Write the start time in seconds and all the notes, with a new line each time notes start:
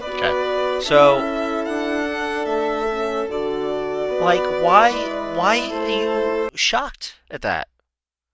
0.00 B3 B4 D5
0.06 F#4
0.83 C#4 E4 A4 E5
1.64 D4 F#5
2.06 D4
2.45 A3 E5
2.89 C#4
3.28 D3 F#4 D5
4.07 B3 B4
4.87 G#3 E4
5.68 A3 A4 C5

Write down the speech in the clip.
Okay. So, like, why why are you shocked at that?